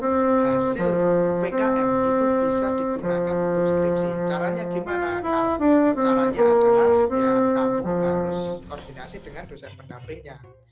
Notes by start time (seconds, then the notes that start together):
0.00 C4
0.77 F3
1.50 C4
3.02 F3
4.85 F4
5.22 E4
5.59 D4
5.95 C4
6.36 A#3
7.08 C4
7.84 F3